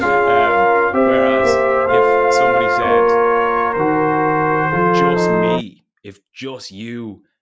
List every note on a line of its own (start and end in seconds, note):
0.00 0.93 C#4
0.00 0.93 F4
0.00 0.45 G#4
0.00 0.94 F5
0.45 0.92 A#4
0.93 1.39 C4
0.93 1.87 G4
0.93 2.80 C5
0.93 1.87 E5
1.42 1.88 A#3
1.87 2.82 A3
1.87 3.75 F4
1.87 2.81 F5
2.80 3.76 A#3
2.80 4.68 A#4
2.80 3.73 C#5
3.73 4.69 D#3
3.73 4.71 F#4
3.73 5.60 C5
4.69 5.61 F3
4.69 5.14 F4
4.69 5.61 A4
5.14 5.61 D#4